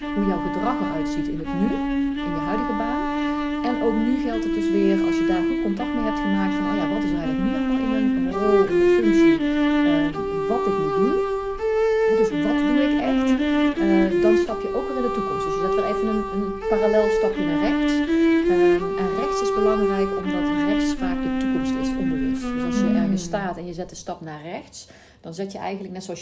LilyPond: \new Staff \with { instrumentName = "viola" } { \time 4/4 \tempo 4 = 83 d'2 cis'4 d'4~ | d'2 e'2 | d'2 c'4. g'8 | f'8 e'8 d'4 g'2 |
a'4 d'4 c'8 d'8 e'8 f'8 | g'2. a'4 | d'4 e'8 f'8 g'2 | d'4 c'2 b4 | }